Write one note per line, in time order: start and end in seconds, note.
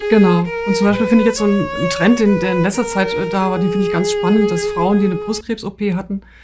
0.00 0.44 G#4
0.44 0.89 A#4
0.91 1.35 B4
1.35 2.24 C#5
2.24 2.69 B4
2.72 3.39 A#4
3.39 5.41 G#4